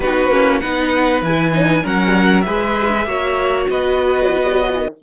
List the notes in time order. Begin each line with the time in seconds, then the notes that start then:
0.00 B3 D#4 F#4 B4
0.29 A#3 C#4
0.59 B3 D#4 B4 F#5
1.21 E3 E4 G#5
1.52 D#4
1.83 F#3 C#4 A#4 F#5
2.41 G#3 G#4 B4 E5
3.05 A#3 F#4 C#5
3.69 B3 B4 D#5